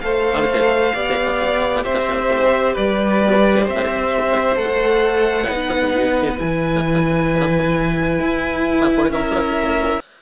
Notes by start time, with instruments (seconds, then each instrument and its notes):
0.00 cello A3, viola A4, violin C5 F5
0.92 cello B3, viola G4, violin D5
1.84 cello C4, violin C5 E5
2.73 cello G3, violin B4 D5
3.63 cello C4, violin C5
3.69 violin E5
4.56 cello A3, viola A4, violin F#5
5.46 cello B3, viola D#4, violin B4
6.37 cello E3, viola E4, violin G#5
8.19 cello E4
9.08 cello C#4, violin A#4 E5